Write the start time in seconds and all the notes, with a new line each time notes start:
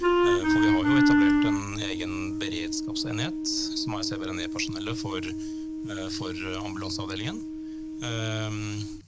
0.00 F4
0.40 D#4
0.80 D4
1.62 D#4